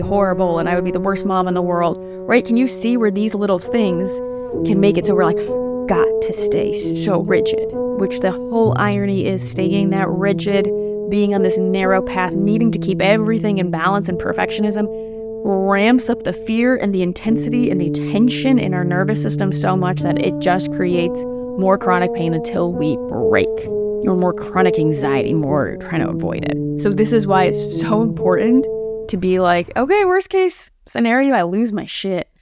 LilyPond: \new Staff \with { instrumentName = "tuba" } { \time 4/4 \tempo 4 = 66 fis1 | b4 e8 gis8 b8 a8 gis8 e8 | a8 b4 b,4 e4 gis8~ | gis8 a8 b8 e2 a8~ |
a2. d4~ | d2 d'4 b4 | ais4 b8 a8 gis4 a8 gis8 | fis8 e8 d4 gis8 e8 a4 | }